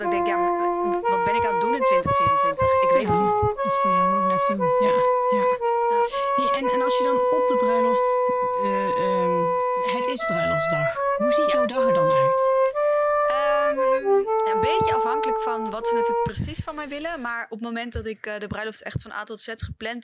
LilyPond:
\new Staff \with { instrumentName = "saxophone" } { \time 4/4 \tempo 4 = 118 f'2 ais'4. c''8 | cis''4 c''4 gis'4 cis''4~ | cis''4 b'2 ais'4 | cis''4 b'2.~ |
b'1 | e''4. cis''8 d''4 c''4~ | c''4 d''2 c''8 g'8 | a'2. ais'4 | }